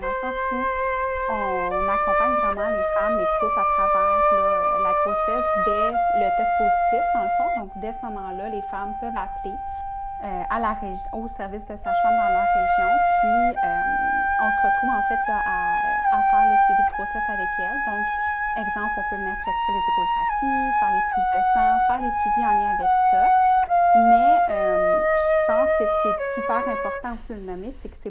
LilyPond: \new Staff \with { instrumentName = "flute" } { \time 4/4 \tempo 4 = 71 c''2 d''4 dis''4 | d''2 dis''4 f''4~ | f''4 g''2.~ | g''2 f''2 |
g''2 gis''4 g''4 | gis''2. ais''4 | gis''4 fis''4 gis''4 fis''4 | f''4 dis''2 cis''4 | }